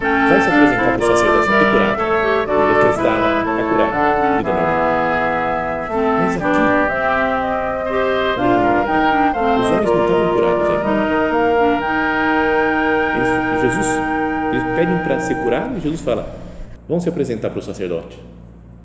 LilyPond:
<<
  \new Staff \with { instrumentName = "flute" } { \time 4/4 \tempo 4 = 122 g''4 f''4 d''4 e''4~ | e''4 d''4 e''4 cis''4 | fis''4 e''2.~ | e''4 d''4 e''4 dis''4~ |
dis''4 f''4 g''4 f''8 dis''8 | d''8 dis''8 d''4 dis''4 f''4 | g''1~ | g''1 | }
  \new Staff \with { instrumentName = "oboe" } { \time 4/4 a'2 d''2 | cis''4 a'4 b'4 a'4~ | a'4 gis'2. | a'4 g'2. |
c''4. ais'4. c''4 | ais'1~ | ais'1~ | ais'1 | }
  \new Staff \with { instrumentName = "clarinet" } { \time 4/4 cis'4 d'8 e'8 f'4 ais'4 | a'8 g'8 fis'4 e'2 | d'8 cis'8 b2. | c'4 d'4 c'2 |
g'4 f'4 dis'8 d'8 c'4 | f'2 dis'4. d'8 | dis'1~ | dis'1 | }
  \new Staff \with { instrumentName = "bassoon" } { \time 4/4 a4 d'8 c'8 ais8 a8 g4 | a4 d4 gis4 a4 | d4 e2. | a4 b4 c'2~ |
c'4 d'4 dis'4 a4 | ais4. gis8 g8 dis8 ais4 | dis1~ | dis1 | }
>>